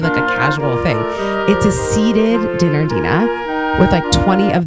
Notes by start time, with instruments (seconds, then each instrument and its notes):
0.00 bassoon A#2, clarinet D4, oboe F4, flute A#4
0.26 flute C5
0.32 clarinet D#4
0.54 bassoon A#3, clarinet F4, oboe A#4, flute D5
0.87 bassoon A3
1.15 bassoon G3, clarinet G4, flute D#5
1.44 bassoon F3, flute D5
1.75 bassoon D#3, flute C5
2.28 bassoon F3, clarinet F4, oboe A4
2.87 bassoon A#3, oboe A#4, flute G#5
3.44 clarinet D#4, bassoon D#4, flute G5
4.01 bassoon D4, clarinet F4
4.08 flute F5